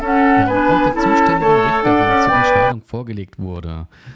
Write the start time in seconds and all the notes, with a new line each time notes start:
0.00 C#4 A4 F#5
0.46 B3 D4 B4 G#5
0.91 C#4 E4 A4 A5
1.39 A3 A4 C#5
1.82 D4 D5 F#5
2.07 C#4
2.27 B3 B4 G5